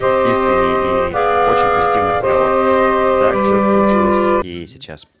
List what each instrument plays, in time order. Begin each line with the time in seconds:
0.00 double bass C4, clarinet G4, saxophone C5, flute D#5
1.10 double bass B3, clarinet G#4, saxophone D5, flute F5
2.21 double bass C4, clarinet G4, saxophone C5, flute D#5
3.31 double bass G3, saxophone B4, flute D5
3.90 clarinet F4